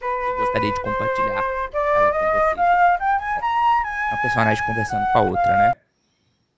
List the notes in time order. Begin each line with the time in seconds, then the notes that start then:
0.01 B4
0.84 C5
1.73 D5
2.12 D#5
2.56 F5
2.99 G5
3.18 G#5
3.41 A#5
3.83 G#5
4.88 F#5
5.33 F5